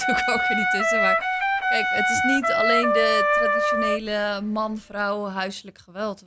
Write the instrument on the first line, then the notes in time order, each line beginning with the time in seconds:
trumpet
0.00 F#5
0.79 E5
1.21 F#5
1.40 G5
1.61 F#5
2.42 E5
2.82 D5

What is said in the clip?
Toen kwam ik er niet tussen. Maar kijk, het is niet alleen de traditionele man-vrouw huiselijk geweld.